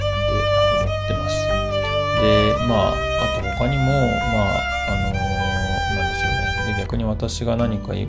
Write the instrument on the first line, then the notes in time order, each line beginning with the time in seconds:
violin
0.00 D5
0.86 D#5
1.71 D5
2.56 D#5
3.42 F5
5.13 G5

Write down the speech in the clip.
て思ってます。でまああと他にもまああのなんでしょうねで逆に私が何か